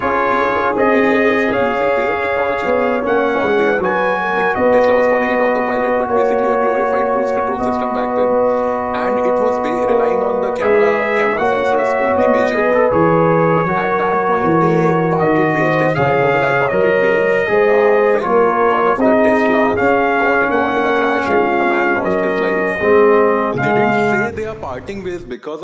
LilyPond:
<<
  \new Staff \with { instrumentName = "trumpet" } { \time 4/4 \tempo 4 = 79 cis''4 dis''4 f''2 | fis''4 gis''4 dis''2 | cis''2 dis''2~ | dis''2 e''4 fis''8 e''8 |
dis''4 cis''2. | dis''4 f''4 dis''2 | cis''4 dis''4 f''4 fis''4 | f''4 dis''2 f''4 | }
  \new Staff \with { instrumentName = "horn" } { \time 4/4 gis'2 cis''2~ | cis''4 b'8 ais'8 b'2 | cis''2 b'2~ | b'2. cis''4~ |
cis''8 b'4. ais'2~ | ais'8 c''8 cis''2 c''4 | ais'4 gis'2 ais'4 | f'4 ais'4 gis'2 | }
  \new Staff \with { instrumentName = "trombone" } { \time 4/4 f'4 gis'2. | cis'4 fis'2.~ | fis'1~ | fis'2 gis'4 fis'4~ |
fis'8 gis'16 a'16 gis'4 fis'2~ | fis'4 gis'4 ais'4 gis'4 | f'4 dis'4 cis'2~ | cis'2 c'4 gis4 | }
  \new Staff \with { instrumentName = "tuba" } { \time 4/4 cis'4 c'4 cis'4. b8 | ais8 gis8 fis4 b2 | ais2 b2~ | b4 ais4 gis4 ais4 |
b4 e4 fis4 e4 | dis4 cis4 fis4 gis4 | ais4 c'4 cis'4 ais4 | gis4 fis4 gis4 cis4 | }
>>